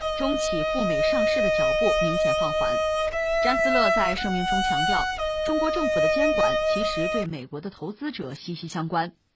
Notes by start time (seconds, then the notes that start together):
0.00 D#5
3.12 E5
4.17 F#5
5.18 D#5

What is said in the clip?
中企赴美上市的脚步明显放缓。詹斯勒在声明中强调。中国政府的监管其实对美国的投资者息息相关。